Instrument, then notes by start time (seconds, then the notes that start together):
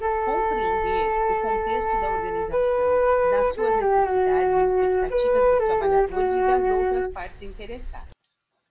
flute
0.00 A4
2.51 B4
3.57 A4
3.81 G4
4.05 F#4
5.10 B4
5.59 A4
5.81 G4
6.10 F#4